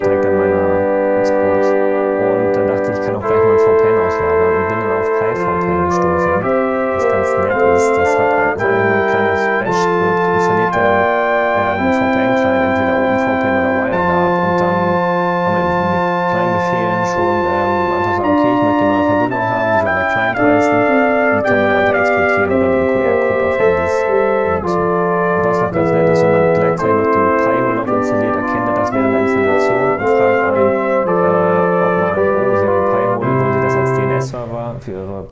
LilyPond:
<<
  \new Staff \with { instrumentName = "trumpet" } { \time 4/4 \tempo 4 = 56 g'2. c''4~ | c''4. d''8 e''4 f''4 | g''4 a''4 g''2~ | g''4 a''2.~ |
a''4 ais''4 a''8 g''8 f''4 | g''8 f''8 e''2 d''4 | e''4 c''4 d''4 e''4 | f''8 e''8 d''2 c''4 | }
  \new Staff \with { instrumentName = "horn" } { \time 4/4 d'2. a'4~ | a'4. b'8 c''2 | ais'4 a'4 d''4 c''4~ | c''1~ |
c''4 d''4 e''4 d''4~ | d''4 c''2 a'4 | gis'4 e'4 d'4 g'4 | c''2 b'4 g'4 | }
  \new Staff \with { instrumentName = "trombone" } { \time 4/4 b2. e'4~ | e'4 f'4 g'4 c'8 d'8 | e'4 f'2 e'4~ | e'4 f'2.~ |
f'2 e'4 a'4 | g'2 a'4 f'4 | b4 c'4 g'8 f'8 e'8 d'8 | c'4 a'4 g'8 f'8 e'4 | }
  \new Staff \with { instrumentName = "tuba" } { \time 4/4 g2. a4~ | a4 f4 c'8 ais8 a4 | g4 f4 ais4 c'4~ | c'4 f2. |
f'4 d'4 cis'4 d'8 c'8 | b4 c'8 ais8 a8 g8 f4 | e4 a4 b4 c'8 b8 | a8 g8 f4 g4 c4 | }
>>